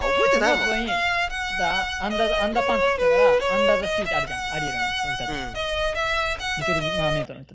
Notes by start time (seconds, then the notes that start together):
0.01 C#5
0.42 F#5
0.87 F5
1.29 F#5
2.09 D#5
2.55 C#5
2.98 B4
3.39 C#5
3.82 D#5
4.05 E5
4.26 F#5
5.54 D#5
5.95 E5
6.39 F#5
6.61 E5
6.80 D#5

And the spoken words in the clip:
覚えてないもん。にだアンダーアンダーパンツ着たから、アンダーザシーってあるじゃん、アリエルの歌で。うん。リトルマーメイドの歌。